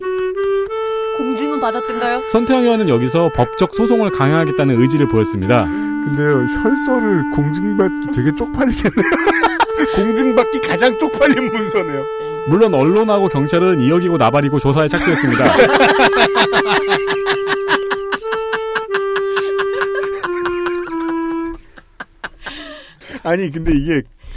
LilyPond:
\new Staff \with { instrumentName = "clarinet" } { \time 4/4 \tempo 4 = 89 fis'8 g'8 a'2.~ | a'4. g'8 fis'4 e'4 | d'1~ | d'4~ d'16 e'4 a'4.~ a'16~ |
a'1~ | a'2 d'4 g'4~ | g'2. a'4 | g'2 f'4 e'4 | }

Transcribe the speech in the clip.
공증은 받았던가요? 손태영 의원은 여기서 법적 소송을 강행하겠다는 의지를 보였습니다. 근데요, 혈서를 공증받기 되게 쪽팔리겠네요. 공증받기 가장 쪽팔린 문서네요. 물론 언론하고 경찰은 2억이고 나발이고 조사에 착수했습니다. 아니, 근데 이게,